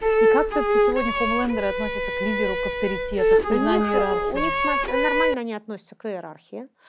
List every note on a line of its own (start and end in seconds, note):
0.01 0.50 A4
0.51 0.96 G#4
0.96 1.45 C#5
1.48 3.18 B4
3.18 3.42 A4
3.43 4.36 G#4
4.36 4.84 C#5
4.87 5.34 B4